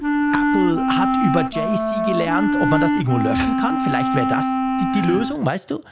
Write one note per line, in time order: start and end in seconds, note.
0.00 0.73 D4
0.73 1.49 C4
1.52 2.27 A3
2.27 3.03 D4
3.04 5.32 C4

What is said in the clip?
Apple hat über JC gelernt, ob man das irgendwo löschen kann. Vielleicht wäre das die, die, Lösung, weißt du?